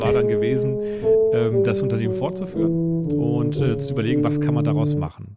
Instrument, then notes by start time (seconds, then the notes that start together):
tuba
0.00 G#3
1.02 A3
1.51 G3
2.02 F#3
2.54 E3
3.04 D3
3.57 C#3
4.06 D3